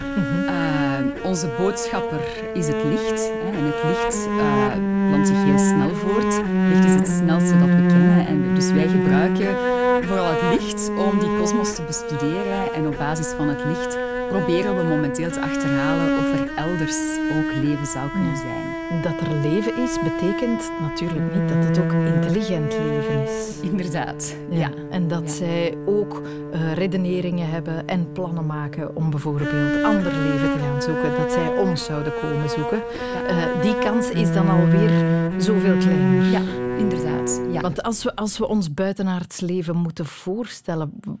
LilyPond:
\new Staff \with { instrumentName = "cello" } { \time 4/4 \tempo 4 = 51 cis'4 ais4 a4 ais8 gis8 | g4 gis8 fis8 f4 fis4 | b8 ais8 gis4 ais4 b4~ | b4 cis'4 dis'4 e'4~ |
e'2 e4 a4 | d1~ | d4 d'8 cis'8 b4 ais4 | b4 e4 fis4 b,4 | }